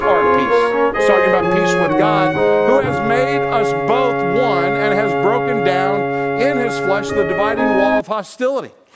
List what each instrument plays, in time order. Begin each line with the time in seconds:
0.00 tuba C#4, trombone F4, horn G#4, trumpet C#5
0.25 tuba C4
0.47 tuba A#3, horn A#4
0.72 trombone C#4
0.93 tuba G#3, trombone G#4, horn C5, trumpet D#5
1.16 tuba F#3
1.40 tuba F3, horn C#5, trumpet G#5
1.85 tuba D#3, trombone F#4, trumpet F#5
2.34 tuba G#3, trombone D#4, horn C5
2.83 tuba C#3, trombone C#4, horn G#4, trumpet F5
7.08 tuba C#4, trumpet D#5
7.55 tuba C4, trombone D#4, trumpet G#5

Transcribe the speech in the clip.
our peace. He's talking about peace with God, who has made us both one and has broken down in his flesh the dividing wall of hostility